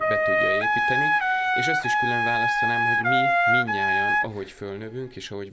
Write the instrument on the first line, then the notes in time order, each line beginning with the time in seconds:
trumpet
0.00 D#5
0.60 G#5
1.21 F#5
1.83 G#5
3.04 F5
3.66 G#5